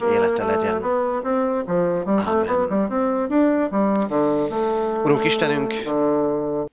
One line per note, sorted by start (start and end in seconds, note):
0.00 0.39 A#3
0.39 0.81 A3
0.81 1.22 B3
1.23 1.64 C4
1.67 2.05 F3
2.05 2.24 G3
2.24 2.45 A3
2.46 2.67 B3
2.69 2.89 G3
2.89 3.29 C4
3.29 3.70 D4
3.71 4.08 G3
4.08 4.49 D3
4.49 5.83 A3
5.84 6.66 D3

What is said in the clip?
élete legyen. Ámen. Urunk Istenünk,